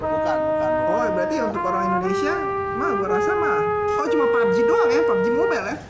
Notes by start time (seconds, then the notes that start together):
0.01 D#4
1.53 F4
2.02 G4
3.05 G#4
4.06 A#4